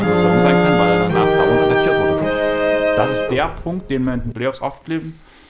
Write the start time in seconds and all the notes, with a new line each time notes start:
0.00 F3 D4 G#4 F5
1.08 D#3 D#4 G4 G5
2.20 G#3 C5 D#5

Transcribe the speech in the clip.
in der Saison sein kann, weil er danach dauernd attackiert wurde. Das ist der Punkt, den wir in den Playoffs oft leben.